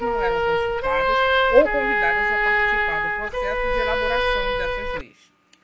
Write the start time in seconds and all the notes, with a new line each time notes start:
0.00 A#4
0.82 C5
1.64 G#4
3.33 B4